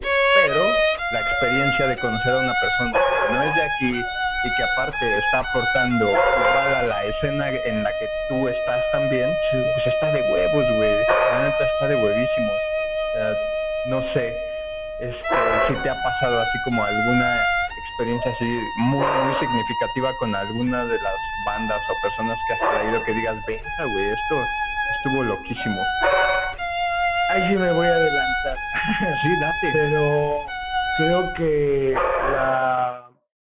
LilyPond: \new Staff \with { instrumentName = "violin" } { \time 4/4 \tempo 4 = 61 cis''8 dis''8 f''4 fis''4 gis''4 | fis''4 gis''8 fis''8 f''4 dis''4~ | dis''1~ | dis''2.~ dis''8 e''8 |
fis''4 f''4 ais''2~ | ais''4 a''2. | gis''2 fis''4 f''4 | fis''4 gis''2 fis''4 | }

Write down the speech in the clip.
Pero la experiencia de conocer a una persona que no es de aquí y que aparte está aportando igual a la escena en la que tú estás también, pues está de huevos, güey. La neta está de huevísimos. O sea, no sé, este, si te ha pasado así como alguna experiencia así muy, muy significativa con alguna de las bandas o personas que has traído que digas, verga, güey, esto estuvo loquísimo? Ahí sí me voy a adelantar. Sí, date. Pero creo que la